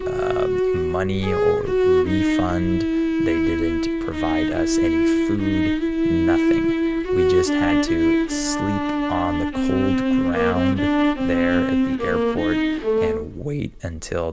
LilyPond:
\new Staff \with { instrumentName = "viola" } { \time 4/4 \tempo 4 = 145 fis'2. gis'4 | fis'4 dis'4 e'2~ | e'2 dis'4 e'4~ | e'4 dis'4 e'2~ |
e'4 fis'4 d'4 e'4 | d'2. c'4~ | c'4 ais8 c'8 d'4 c'4~ | c'4 ais4 dis'4 a4 | }